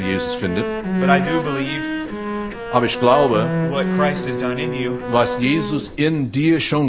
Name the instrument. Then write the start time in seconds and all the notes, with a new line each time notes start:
cello
0.00 B3
0.43 A3
0.84 F#3
1.24 B3
1.45 C#4
1.65 D#4
2.09 G#3
2.52 A#3
2.92 B3
3.32 E3
3.74 F#3
4.18 B2
5.00 B3
5.42 G#3